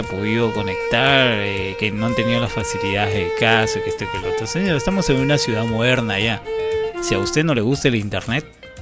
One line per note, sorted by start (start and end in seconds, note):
0.00 1.96 A#4
1.96 2.46 C5
2.47 2.97 A#4
2.99 3.98 A4
3.99 4.22 A#4
4.22 4.44 A4
4.44 6.42 A#4
6.44 6.94 A4
6.94 7.43 F4